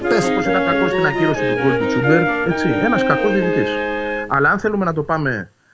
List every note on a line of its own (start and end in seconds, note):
0.00 0.19 C#4
0.00 0.22 F4
0.00 0.45 G#4
0.00 0.92 F5
0.19 0.42 C4
0.19 0.43 D#4
0.43 0.67 A#3
0.43 0.88 C#4
0.43 1.13 C#5
0.70 0.90 G#3
0.88 1.35 F#3
0.88 1.11 F#4
0.88 1.33 A#5
1.12 1.34 F4
1.12 1.36 D#5
1.33 1.58 G#3
1.33 1.57 D#4
1.33 1.55 C5
1.33 1.78 G#5
1.55 1.79 A#3
1.55 1.80 C#4
1.55 2.91 A#4
1.79 2.01 C4
1.79 2.02 D#4
1.79 2.02 A#5
2.03 2.25 D4
2.03 2.25 F4
2.03 2.48 F5
2.25 2.48 A#3
2.25 2.48 D4
2.49 2.68 D#4
2.49 4.31 D#4
2.49 3.39 G5
2.68 2.90 D4
2.93 3.17 C4
2.93 4.29 C5
3.17 3.37 A#3
3.37 4.28 G#3
3.37 4.30 G#5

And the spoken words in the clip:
Πες. Όπως ήταν κακός στην ακύρωση του γκολ του Τσούμπερ, έτσι, ένας κακός διαιτητής. Αλλά αν θέλουμε να το πάμε